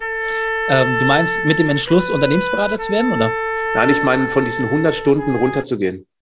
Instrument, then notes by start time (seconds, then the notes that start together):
oboe
0.00 A4
1.86 B4
2.78 A4
5.17 G#4